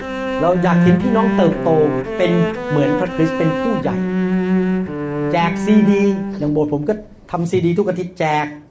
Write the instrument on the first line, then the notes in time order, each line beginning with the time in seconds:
cello
0.00 C4
0.54 F3
1.00 G3
1.54 C3
2.05 A3
2.55 B3
3.06 C4
3.84 F#3
4.86 D3
5.38 G3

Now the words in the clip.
เราอยากเห็นพี่น้องเติบโตเป็นเหมือนพระคริสต์เป็นผู้ใหญ่แจกซีดีอย่างโบสถ์ผมก็ทำซีดี ทุกอาทิตย์แจก